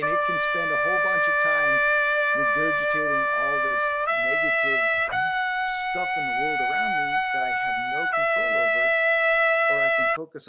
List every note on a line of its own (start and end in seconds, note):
0.01 4.06 D5
4.06 5.08 E5
5.11 8.12 F#5
8.12 10.15 E5